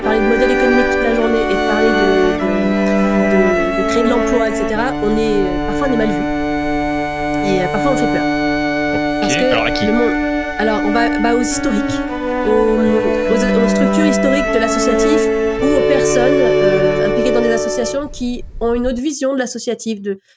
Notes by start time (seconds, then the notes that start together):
0.00 B3 D4 G4 G5
1.17 A3 F#4 F#5
2.38 G3 B4 E5
3.54 A3 C#4 A4
4.73 D3 D4 F#5
9.75 D4
11.50 C#4
12.08 B3 B4
12.66 A3
13.23 G3 E5
14.43 A3 C#4 A4
15.60 D3 F#4 D5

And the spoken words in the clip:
parler de modèle économique toute la journée et de parler de, de, de, créer de l'emploi, etc., on est, euh, parfois on est mal vu. Et euh, parfois on fait peur. Parce que alors à qui? le monde... Alors on va bah, aux historiques, aux, aux, structures historiques de l'associatif ou aux personnes impliquées dans des associations qui ont une autre vision de l'associatif, de,